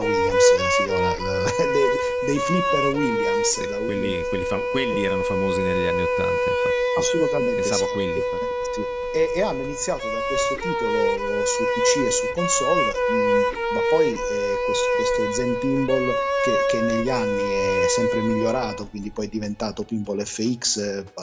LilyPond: \new Staff \with { instrumentName = "violin" } { \time 4/4 \tempo 4 = 102 ais'8 b'8 cis''8 ais'8 b'2 | cis''4 ais'4 b'2~ | b'1~ | b'1~ |
b'4 cis''4 ais'4 b'4~ | b'4 cis''4 b'4 ais'4 | b'2. cis''4~ | cis''4 b'2. | }